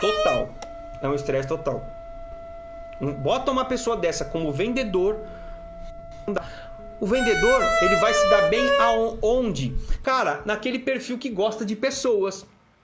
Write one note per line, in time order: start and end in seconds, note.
0.00 0.47 D#5
0.47 7.14 E5
7.14 7.58 F#5
7.58 8.04 E5
8.04 8.52 D5
8.54 9.02 C#5